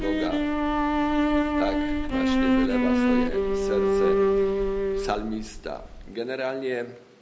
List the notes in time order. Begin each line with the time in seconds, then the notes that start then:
0.00 D#4
0.30 D4
2.09 C4
2.69 B3
3.32 G3